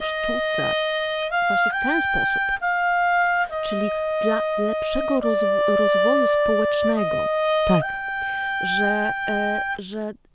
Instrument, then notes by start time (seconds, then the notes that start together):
clarinet
0.00 D#5
1.30 F5
1.71 G5
2.60 F5
3.48 D#5
5.21 D5
6.95 D#5
7.81 G5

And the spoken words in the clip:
sztuce właśnie w ten sposób, czyli dla lepszego rozwo rozwoju społecznego. Tak. Że, e, że,